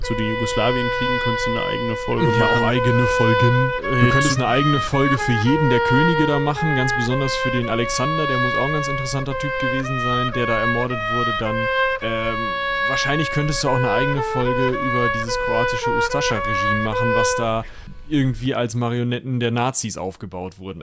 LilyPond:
\new Staff \with { instrumentName = "oboe" } { \time 4/4 \tempo 4 = 110 b'1 | ais'4 b'2 cis''4 | dis''4 cis''8 gis'8 ais'2 | gis'4 c''4 cis''2~ |
cis''4 c''4 dis''4 cis''4 | dis''4 c''4 cis''2~ | cis''4 b'4 a'8 b'8 cis''4 | b'4 ais'8 b'8 cis''4 b'4 | }